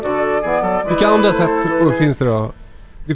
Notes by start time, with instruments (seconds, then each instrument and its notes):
0.00 bassoon D3, clarinet F#4, oboe A4, flute D5
0.41 bassoon E3, clarinet B3, oboe G#4
0.61 bassoon F#3, oboe A4
0.83 bassoon G#3, clarinet E4, oboe B4
1.24 bassoon A3, flute C5
1.45 oboe A4
1.67 bassoon E3, flute B4
1.88 oboe G#4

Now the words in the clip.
då. Vilka andra sätt finns det då? Det